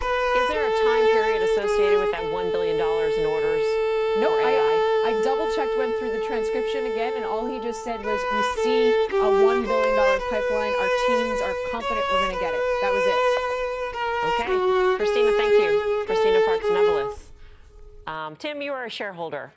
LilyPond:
\new Staff \with { instrumentName = "violin" } { \time 4/4 \tempo 4 = 112 b'4 a'2 gis'4 | a'1~ | a'1~ | a'2. b'4 |
a'4 g'4 c''4 b'4~ | b'2 cis''4 b'4~ | b'2 ais'4 fis'4 | gis'2 a'4 gis'4 | }